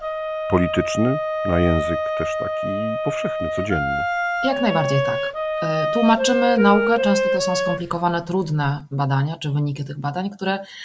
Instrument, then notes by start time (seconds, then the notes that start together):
clarinet
0.00 D#5
3.69 F5
4.50 C#5
5.33 D#5
6.16 C5
6.57 A#4
6.97 C5
7.38 C#5